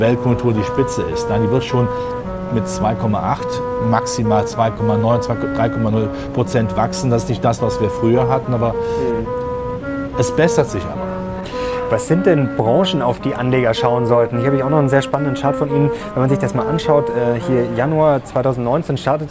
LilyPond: \new Staff \with { instrumentName = "bassoon" } { \time 4/4 \tempo 4 = 107 b,4 b4 ais4 b4 | fis2 b4. ais8 | gis8 ais8 b8 cis'4 cis4 fis8~ | fis4. b4 ais8 gis8 ais8~ |
ais8 b4 cis'8 b8 ais8 gis8 fis8~ | fis8 b4 cis'4 fis4 gis8~ | gis8 ais4 c'4. cis'8 c'8 | ais8 gis8 g8 a8 ais4 f4 | }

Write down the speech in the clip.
Weltkultur, die spitze ist. Nein, die wird schon mit 2,8, maximal 2,9, 3,0 Prozent wachsen. Das ist nicht das, was wir früher hatten, aber mhm. es bessert sich aber. Was sind denn Branchen, auf die Anleger schauen sollten? Hier habe ich auch noch einen sehr spannenden Chart von Ihnen. Wenn man sich das mal anschaut, äh, hier Januar 2019 startet